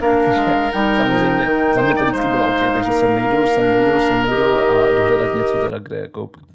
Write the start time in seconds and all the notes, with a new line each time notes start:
0.00 A#3 D4 A#4 F5
0.35 G#3
0.71 G3 D#4 G5
1.08 F3
1.43 D#3
1.76 C5
1.95 D5
2.12 G#3 C5 F5
2.83 A#3 A#4
3.56 D4
4.25 G4 D#5
4.32 D#3